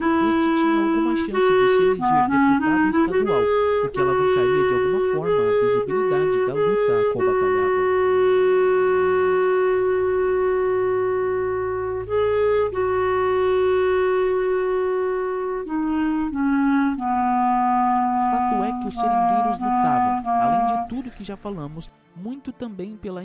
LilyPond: \new Staff \with { instrumentName = "clarinet" } { \time 4/4 \tempo 4 = 92 e'2 fis'4 b8 cis'8 | dis'8 e'16 fis'16 gis'4 fis'2 | gis'4 fis'4 gis'4 fis'4~ | fis'1~ |
fis'2~ fis'8 gis'4 fis'8~ | fis'1 | dis'4 cis'4 b2~ | b4 ais4 b4 ais4 | }